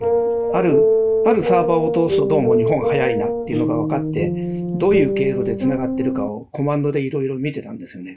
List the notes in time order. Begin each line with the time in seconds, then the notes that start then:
0.00 A#3
0.70 A3
1.41 A#3
2.08 G3
2.42 A3
2.81 A#3
3.50 D#3
4.17 F3
4.91 G3
5.60 C4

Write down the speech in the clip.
ある、あるサーバーを通すとどうも日本早いなっていうのが分かって、どういう経路で繋がってるかをコマンドでいろいろ見てたんですよね。